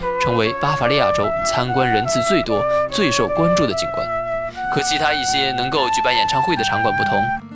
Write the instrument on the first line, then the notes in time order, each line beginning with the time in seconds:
flute
0.01 B4
0.43 C#5
0.82 D5
1.23 E5
1.66 F#5
2.04 E5
2.48 D5
2.89 C#5
3.27 D5
3.70 E5
4.54 F#5
5.75 A5
6.56 G5